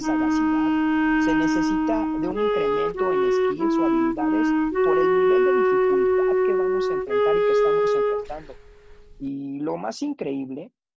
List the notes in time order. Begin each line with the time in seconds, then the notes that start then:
0.00 D#4
2.32 G#4
2.94 F#4
3.56 E4
4.14 D#4
4.71 F#4
7.06 G#4